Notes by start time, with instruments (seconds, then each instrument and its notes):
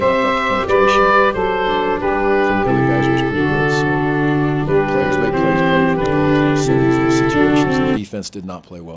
0.00 tuba C4, viola G4, saxophone C5, oboe E5
0.67 tuba G3, saxophone B4, oboe D5
1.33 tuba F#3, saxophone A4, oboe C5
1.66 viola D4
1.98 tuba G3, saxophone G4, oboe B4
2.65 tuba C3, viola E4, oboe A4
3.33 tuba D3, viola D4, saxophone F#4
4.66 tuba G3, saxophone G4, oboe B4
5.01 tuba F#3
5.31 tuba E3, viola C4, oboe C5
5.96 tuba D3, viola D4, oboe B4
6.64 tuba C3, viola E4, oboe A4
7.32 tuba D3, viola D4, saxophone F#4
7.65 viola C4